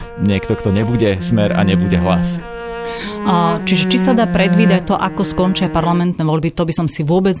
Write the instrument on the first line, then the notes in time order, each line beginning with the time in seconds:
cello
0.00 A#3
1.18 F3
2.40 A#3
3.03 G#3
3.59 F#3
4.21 F3
4.81 D#3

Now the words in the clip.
niekto, kto nebude smer a nebude hlas? Čiže či sa dá predvídať to, ako skončia parlamentné voľby, to by som si vôbec